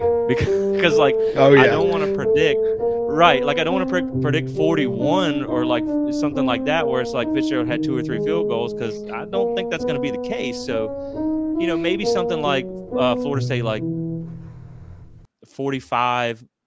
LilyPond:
\new Staff \with { instrumentName = "tuba" } { \time 4/4 \tempo 4 = 135 ais4 g4 a4 ais8 gis8 | g4 a4~ a16 ais4 b8.~ | b16 c'4 c4 g4 d'8.~ | d'16 dis'4 d'4 c'4 ais8.~ |
ais16 dis'4 dis4 gis4.~ gis16~ | gis4 ais4 b2 | cis'4 dis'4 e'4 ais4 | fis4 b4 b,4 e4 | }